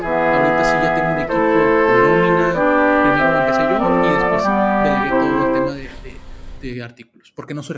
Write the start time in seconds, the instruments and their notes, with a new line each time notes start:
0.00 bassoon E3, oboe G#4, flute E5
0.06 clarinet B3
1.27 bassoon A3, clarinet E4, oboe A4, flute C5
1.90 clarinet F4
2.52 bassoon B3, clarinet D4, oboe G4, flute D5
3.16 bassoon C4, clarinet C4, flute E5
3.79 bassoon F3, oboe A4, flute D5
4.15 clarinet B3
4.28 clarinet A3
4.42 bassoon G3, clarinet B3, oboe G4
5.07 bassoon C3, clarinet E4, flute C5